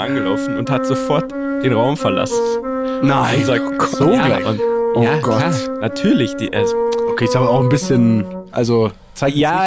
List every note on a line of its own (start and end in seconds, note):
0.00 0.63 C#4
0.63 1.28 C4
1.28 1.93 C#4
1.97 2.29 C4
2.29 2.61 A#3
2.61 3.26 C4
3.27 3.92 C#4
3.92 4.57 C4
4.57 5.22 A#3
5.22 5.86 C4
5.86 6.51 C#4
6.54 7.19 A#3
7.19 7.80 B3
7.80 8.45 F#3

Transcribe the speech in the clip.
angelaufen und hat sofort den Raum verlassen. Nein, Und sagt, so ja, gleich. Und, Oh ja, Gott. klar, natürlich, die, äh, Okay, ist aber auch ein bisschen, also zeigt Ja,